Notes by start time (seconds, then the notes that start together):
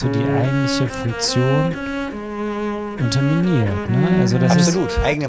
0.01 C#3
0.44 C#4
0.88 C4
1.09 A#3
1.28 C4
1.73 C#4
2.11 G#3
3.00 C#4
3.44 A#3
3.68 G#3
3.88 F#3
4.31 F3
4.72 A#3